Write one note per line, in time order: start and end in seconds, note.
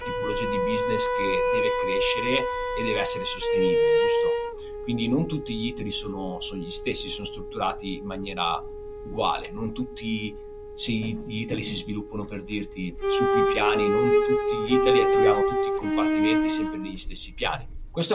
0.00 3.39 B4
3.39 4.52 A#4
4.52 13.00 G#4
13.00 13.56 G4
13.58 14.68 G#4
14.68 15.80 G4
15.80 16.93 D#4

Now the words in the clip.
tipologia di business che deve crescere e deve essere sostenibile, giusto? Quindi non tutti gli Italy sono, sono gli stessi, sono strutturati in maniera uguale, non tutti se gli Italy si sviluppano per dirti su più piani, non tutti gli Italy e troviamo tutti i compartimenti sempre negli stessi piani. Questo